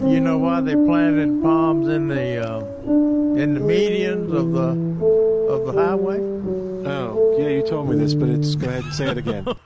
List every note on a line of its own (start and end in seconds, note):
0.00 0.69 C4
0.69 1.40 D4
1.40 2.11 E4
2.11 2.82 C#4
2.86 3.57 D4
3.58 4.26 G#3
4.26 4.98 E3
4.99 5.70 A3
5.71 6.42 G3
6.44 7.13 F#3
7.13 7.84 A3
7.85 8.56 D3